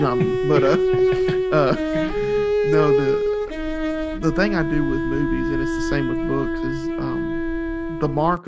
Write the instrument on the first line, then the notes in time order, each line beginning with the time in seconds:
viola
0.00 F#4
1.74 D#4
2.08 G#4
3.49 D#4
4.19 E4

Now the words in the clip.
Um, but uh, uh, no, the the thing I do with movies, and it's the same with books, is um, the mark